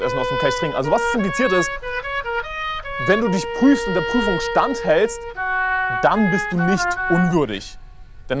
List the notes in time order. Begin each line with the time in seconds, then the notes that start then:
0.00 B4
0.83 A#4
1.18 C#5
1.82 B4
2.03 C#5
2.24 A#4
2.42 D#5
2.83 C#5
3.23 A#4
5.35 F#4
6.14 G#4
6.57 F#4
6.76 F4
6.95 F#4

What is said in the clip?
essen, aus dem Kelch trinken. Also was es impliziert ist, wenn du dich prüfst und der Prüfung standhältst, dann bist du nicht unwürdig. Denn